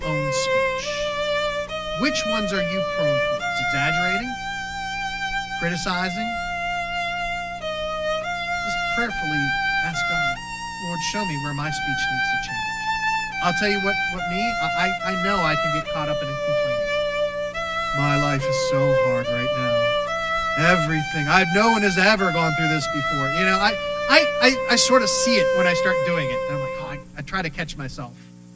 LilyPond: \new Staff \with { instrumentName = "violin" } { \time 4/4 \tempo 4 = 71 c''4 d''4 dis''4 d''4 | f''4 g''2 f''4~ | f''4 dis''8. f''4 g''4 f''16~ | f''16 ais''4. g''4 a''4 g''16~ |
g''8. f''4 e''4 d''4~ d''16~ | d''8. e''4 c''4 d''4 e''16~ | e''8. g''4. f''8. e''4 | d''4 c''2. | }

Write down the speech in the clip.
own speech. Which ones are you prone towards? Exaggerating? Criticizing? Just prayerfully ask God, Lord, show me where my speech needs to change. I'll tell you what, what me, I, I know I can get caught up in complaining. My life is so hard right now everything. I've no one has ever gone through this before. You know, I I I, I sort of see it when I start doing it, and I'm like, oh, I, I try to catch myself.